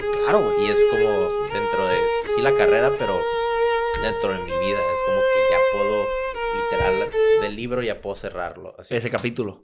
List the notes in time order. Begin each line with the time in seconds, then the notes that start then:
0.00 G#4
1.49 A#4
2.26 G#4
2.98 A#4
4.48 C5
6.33 A#4
7.12 A4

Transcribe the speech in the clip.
Claro, güey. Y es como dentro de pues sí la carrera, pero dentro de mi vida es como que ya puedo literal del libro ya puedo cerrarlo, así Ese capítulo.